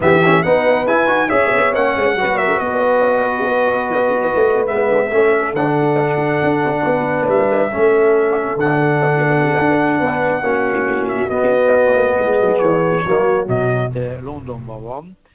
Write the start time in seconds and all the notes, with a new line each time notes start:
0.00 E3 B3 G4 E5
0.25 C#4
0.42 B3 D#4 B4 F#5
0.87 E4 G#5
1.06 D#4 F#4
1.28 C#4 G#4 C#5 E5
1.53 B3
1.74 A#3 C#4 F#5
1.96 G#3
2.15 F#3 F#4 B4
2.37 A#4 E5
2.59 B3 B4 D#5
4.35 A3
4.66 G#3 B3 E5
5.10 A3 C#4 A4
5.53 D3 D4 F#5
6.43 D4
6.84 B3 B4
7.28 G3 E5
7.71 A3 C#4 A4
8.56 D3 D4 F#5
9.58 D4
9.98 B3 B4
10.41 A#3 C#4 F#4
11.08 E5
11.29 B3 D#5
11.95 A#3
12.17 G#3 G#4
12.40 F#3
12.58 E3 C#5
13.05 F#3 A#3 F#4
13.46 B2 F#3 D#5